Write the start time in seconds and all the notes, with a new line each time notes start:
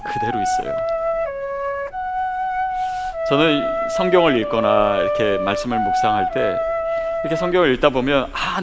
0.00 G#5
0.30 F#5
0.63 E5
1.25 C#5
1.90 F#5
3.12 E5
4.39 D5
5.68 F#5
6.29 E5